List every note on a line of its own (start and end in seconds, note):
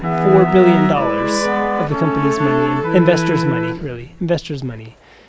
0.00 0.48 E3
0.00 0.94 B3
0.00 0.45 G#4
0.00 0.95 E5
0.45 0.95 F#3
0.45 0.92 A#4
0.95 1.87 G#3
0.95 1.42 E4
0.95 1.89 B4
0.95 1.88 D5
1.42 1.89 B3
1.87 2.81 A3
1.87 2.35 C#4
1.87 3.76 A4
1.87 2.83 C#5
2.35 2.82 D4
2.83 3.77 E3
2.83 3.79 E4
2.83 3.77 B4